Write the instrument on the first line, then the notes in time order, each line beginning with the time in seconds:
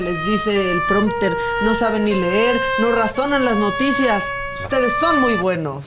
oboe
0.00 D#5
0.55 D5
1.05 A#4
2.09 C5
3.13 C#5
4.69 D5